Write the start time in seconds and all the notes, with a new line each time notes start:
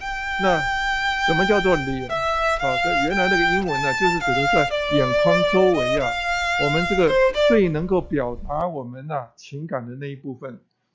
0.00 G5
2.09 E5
2.59 F5
3.10 G5
3.68 A5
4.20 F5
4.70 D5
5.73 D#5
6.00 F5
7.07 C5
7.34 D5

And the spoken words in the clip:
那什么叫做脸？啊，这原来那个英文呢，就是指的在眼眶周围啊，我们这个最能够表达我们呐、情感的那一部分。